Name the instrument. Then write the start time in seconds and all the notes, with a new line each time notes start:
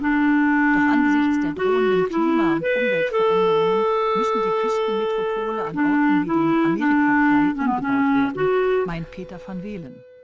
clarinet
0.00 D4
1.56 F#4
2.09 E4
2.60 B4
3.11 A4
5.73 D4
6.25 E4
6.77 D4
7.54 C#4
7.66 B3
7.80 C#4
8.35 F#4